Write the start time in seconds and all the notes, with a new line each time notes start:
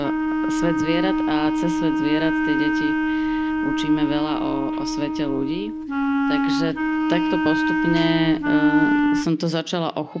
0.00 D#4
5.87 C#4
6.73 D#4
8.40 D4